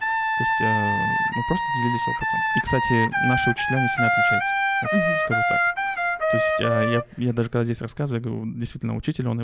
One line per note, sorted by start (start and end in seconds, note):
0.00 1.32 A5
1.32 2.20 A#5
2.20 2.64 A5
2.66 3.10 A#5
3.11 3.55 G5
3.56 3.76 G#5
3.76 3.97 G5
3.97 4.40 F5
4.40 4.84 G5
4.84 5.28 D#5
5.30 5.74 F5
5.76 5.96 G5
5.96 6.18 F5
6.20 6.62 D#5
6.62 7.06 D5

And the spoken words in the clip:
То есть э, мы просто делились опытом. И, кстати, наши учителя не сильно отличаются. Вот uh-huh. скажу так. То есть э, я, я даже когда здесь рассказываю, я говорю, действительно, учитель, он и